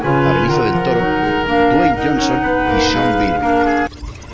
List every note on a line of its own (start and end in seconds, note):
0.00 0.49 C#3
0.00 0.98 F4
0.00 0.47 B4
0.00 0.48 G#5
0.47 0.72 D#3
0.47 2.41 A#4
0.47 1.44 F#5
0.72 0.96 F3
0.97 1.21 F#3
0.97 1.45 D#4
1.22 1.46 G#3
1.45 1.94 A#3
1.45 1.93 D4
1.45 1.94 F5
1.94 2.17 D#4
1.94 3.40 D#4
1.94 2.91 F#5
2.17 2.41 C#4
2.41 2.65 B3
2.41 3.39 B4
2.68 2.92 A#3
2.92 3.41 G#3
2.92 3.87 F5
3.40 3.87 A#3
3.40 3.87 D4
3.40 3.65 A#4
3.65 3.87 G#4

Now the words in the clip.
a Benicio del Toro, Dwayne Johnson y Sean Bean.